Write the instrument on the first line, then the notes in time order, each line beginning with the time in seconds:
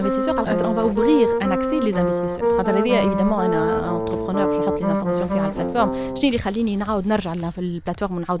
bassoon
0.00 C4
0.46 F3
0.94 A#3
1.41 C4
1.92 F3
2.39 A#3
2.62 A3
2.87 G3
3.35 A3
3.82 A2
4.31 D3
4.81 G3
5.03 F3
5.28 G3
5.54 F2
5.75 C3